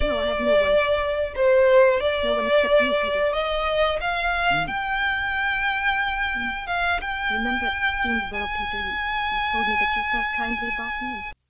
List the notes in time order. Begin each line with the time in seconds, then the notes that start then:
0.00 D5
1.35 C5
2.00 D5
3.32 D#5
4.00 F5
4.67 G5
6.67 F5
7.01 G5
8.32 G#5